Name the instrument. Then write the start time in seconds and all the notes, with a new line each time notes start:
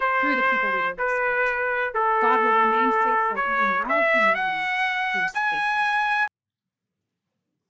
trumpet
0.00 C5
0.98 B4
1.94 A4
3.35 C#5
3.88 E5
4.35 F#5
5.34 G#5